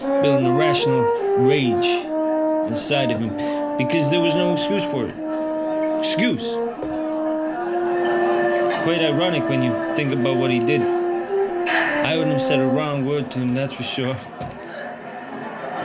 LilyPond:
\new Staff \with { instrumentName = "horn" } { \time 4/4 \tempo 4 = 149 cis'4 f'4 ais'4 g'4 | f'4 dis'4.~ dis'16 d'16 dis'4 | d'1~ | d'8. dis'2. ais16~ |
ais8. dis'2 f'4~ f'16~ | f'4.~ f'16 e'2~ e'16~ | e'4 f'2. | g'8 f'8 e'8 d'8 c'2 | }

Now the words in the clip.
build an irrational rage inside of him because there was no excuse for it. Excuse. It's quite ironic when you think about what he did. I wouldn't have said a wrong word to him, that's for sure.